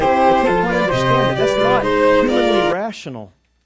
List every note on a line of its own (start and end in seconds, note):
0.00 0.46 C4
0.00 0.44 E4
0.00 0.44 G4
0.00 0.66 C5
0.44 0.92 F3
0.44 0.89 F4
0.44 0.66 A4
0.67 0.87 B4
0.67 0.91 D5
0.87 1.36 C3
0.87 1.57 G4
0.87 1.32 C5
0.87 1.35 D#5
1.35 1.80 G3
1.35 1.82 B4
1.35 1.81 D5
1.59 1.80 F4
1.80 2.71 G#3
1.80 2.26 D#4
1.80 2.28 C5
2.27 2.73 F4
2.27 2.72 A#4
2.27 2.73 D5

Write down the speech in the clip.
they, they can't quite understand that. That's not humanly rational.